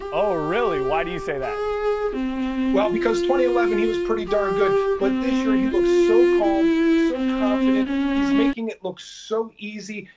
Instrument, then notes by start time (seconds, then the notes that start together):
viola
0.00 G4
1.43 G#4
2.13 C4
2.83 F4
4.27 G4
5.00 C4
5.71 F4
6.42 E4
7.14 C4
7.86 C#4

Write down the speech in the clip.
Oh, really? Why do you say that? Well, because 2011 he was pretty darn good, but this year he looks so calm, so confident. He's making it look so easy.